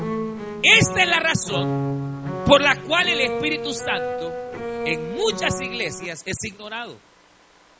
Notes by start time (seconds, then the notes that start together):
0.00 A3
0.37 G#3
0.72 F#3
1.50 C#3
2.26 F#3
3.03 A#3
3.78 B3
4.55 A#3
5.30 F#3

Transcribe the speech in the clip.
Esta es la razón por la cual el Espíritu Santo en muchas iglesias es ignorado.